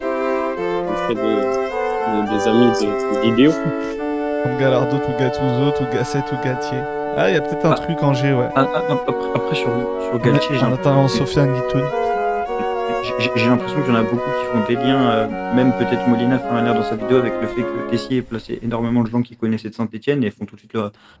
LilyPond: <<
  \new Staff \with { instrumentName = "flute" } { \time 4/4 \tempo 4 = 106 c''4. d''8 e''4 fis''4 | g''4 e''2 fis''4~ | fis''1~ | fis''1~ |
fis''4. e''8 dis''4 cis''4 | dis''4 f''4 fis''8 f''8 dis''4 | cis''4 dis''4 f''4 fis''4~ | fis''4 f''4 dis''4 cis''4 | }
  \new Staff \with { instrumentName = "violin" } { \time 4/4 g'4 a'8 b'8 c''2 | d''4 c''4 a'2~ | a'1~ | a'2. b'4 |
fis'2 b'4 ais'4 | b'2 cis''4. b'8 | ais'4 b'8 ais'8 gis'4 ais'4~ | ais'4 gis'4 fis'8 f'4. | }
  \new Staff \with { instrumentName = "horn" } { \time 4/4 e'4 f'4 g'4 a'4 | g'2 e'4 d'4~ | d'1~ | d'1 |
cis'2 dis'8 e'8 fis'4~ | fis'4 gis'4 fis'2~ | fis'2 cis'2~ | cis'2 c'4 gis4 | }
  \new Staff \with { instrumentName = "bassoon" } { \time 4/4 c'4 f4 c'4 b8 a8 | b4 c'4 cis'4 d'4~ | d'4 d2.~ | d2 d'4 b4 |
ais2 b4 fis4 | b4 ais8 gis8 ais4 b4 | fis4 b4 cis'4 fis4~ | fis4 gis4 gis,4 cis4 | }
>>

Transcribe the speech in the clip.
Lui ferait des, des, des amis de- d'idéaux. Comme Galardo, tout Gattuso, tout Gasset, tout Galtier. Ah, il y a peut-être un Ah. truc en G, ouais. Ah, ah, après après sur Galtier, j'ai en attendant Sofiane Guitoun. j'ai l'impression qu'il y en a beaucoup qui font des liens, heu, même peut-être Molina fait un lien dans sa vidéo avec le fait que Tessier ait placé énormément de gens qui connaissaient de Saint-Étienne et font tout de suite le